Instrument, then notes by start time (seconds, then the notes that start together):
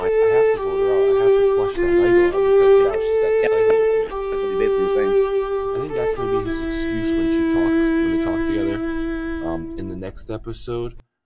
viola
0.00 A4
0.56 G4
1.75 F4
2.32 G4
2.89 A4
4.10 G4
5.89 A4
6.16 G4
6.45 E4